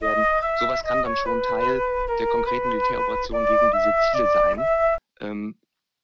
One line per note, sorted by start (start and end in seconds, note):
0.01 0.41 D#5
0.41 0.83 E5
0.84 1.04 D#5
1.04 1.25 C#5
1.25 2.07 B4
2.07 2.45 A#4
2.45 3.28 B4
3.32 3.72 D5
3.72 4.14 E5
4.14 4.55 D5
4.56 4.98 E5